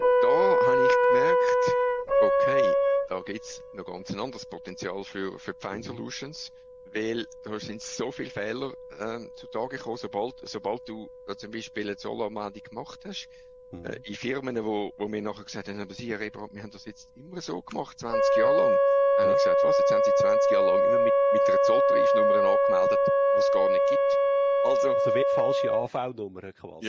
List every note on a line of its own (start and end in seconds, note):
0.00 2.06 B4
2.07 3.09 C#5
3.09 18.09 B4
18.09 25.85 C#5